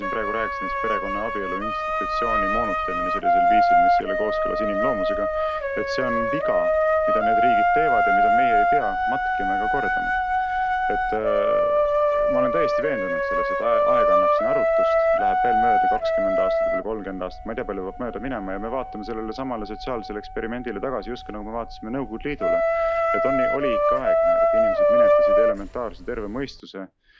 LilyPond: \new Staff \with { instrumentName = "flute" } { \time 4/4 \tempo 4 = 75 cis''2 dis''2 | f''4 dis''2 cis''4 | dis''4 f''2 fis''4~ | fis''2 d''2 |
cis''4 d''4 e''4 fis''4 | e''4 fis''2.~ | fis''1 | e''4. d''8 e''4 d''4 | }